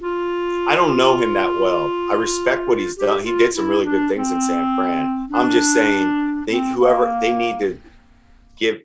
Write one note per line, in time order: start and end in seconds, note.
0.00 2.94 F4
2.97 3.23 G4
3.23 3.53 F4
3.53 3.82 E4
3.82 4.11 D4
4.14 5.29 C4
5.29 6.46 D4
6.48 6.77 C4
6.78 7.66 A#3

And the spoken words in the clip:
I don't know him that well. I respect what he's done. He did some really good things in San Fran. I'm just saying they whoever they need to give